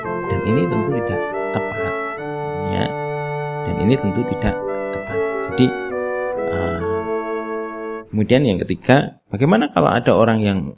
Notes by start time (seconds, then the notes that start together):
0.00 F3 A3 F4 C5
0.24 G3 A#3
0.44 A3 C4
0.68 F3 A3
0.89 A#3 D5
1.09 A3 D4
1.29 G3 A#4 E5
1.73 A3 C#4 A4
2.16 D3 D4 F#5
3.79 D4
4.20 B3 B4
4.60 G3
4.66 E5
5.08 A3 C#4 A4
5.30 G4
5.47 A#3 F#4 F#5
5.89 B3 D5
6.34 G#3 E4 E5
6.77 A3 C#5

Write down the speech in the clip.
Dan ini tentu tidak tepat ya. Dan ini tentu tidak tepat. Jadi uh, kemudian yang ketiga bagaimana kalau ada orang yang